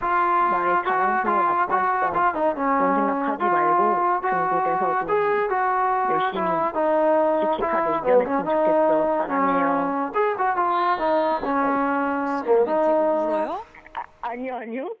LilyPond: \new Staff \with { instrumentName = "trombone" } { \time 4/4 \tempo 4 = 142 f'2 fis'4 f'4 | fis'4 f'8 dis'8 cis'2 | f'2 fis'2 | gis'4 fis'2 e'4 |
dis'2 e'4 b8 cis'8 | dis'2 cis'2 | gis'8 fis'8 f'4 dis'4 cis'4~ | cis'4. ais8 dis'2 | }